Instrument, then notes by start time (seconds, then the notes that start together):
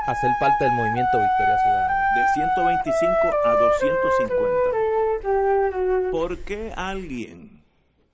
flute
0.00 G#5
0.94 F#5
1.88 G5
2.35 F#5
2.85 E5
3.31 D5
3.79 C5
4.28 B4
4.72 A4
5.23 G4
5.70 F#4